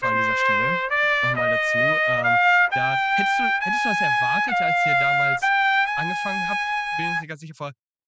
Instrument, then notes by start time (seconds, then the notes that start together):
trumpet
0.02 C5
0.90 D5
1.35 D#5
2.23 F5
2.71 G5
3.60 G#5
4.48 F5
5.41 G5
5.86 G#5